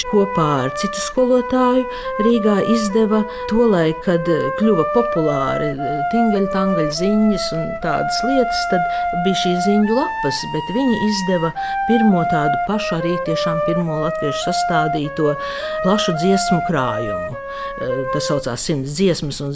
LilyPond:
\new Staff \with { instrumentName = "flute" } { \time 4/4 \tempo 4 = 104 b'4 d''4 b'4. c''8 | d''4 b'2 c''4 | d''4 e''4 f''4 d''4 | e''4. f''2~ f''8~ |
f''4 a''4 ais''2 | g''4 f''4 dis''8 c''8 d''4 | dis''4 f''4 cis''4 dis''4 | f''4 dis''4 cis''4 c''4 | }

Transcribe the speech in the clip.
kopā ar citu skolotāju Rīgā izdeva to laiku, kad kļuva populāri uh, tingaļi, tangaļi ziņas, ziņas un tādas lietas, tad bija šīs ziņu lapas, bet viņi izdeva pirmo tādu pašu, arī tiešām pirmo latviešu sastādīto plašu dziesmu krājumu. E, tas saucās simts dziesmas un